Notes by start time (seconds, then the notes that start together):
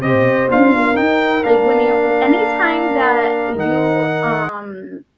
0.00 C4 G4 C5 D#5
0.49 D4 F4 F5
0.75 A#4
0.94 D#4 G5
1.43 A#3 D4 F5
3.55 D#3 D#4 F#5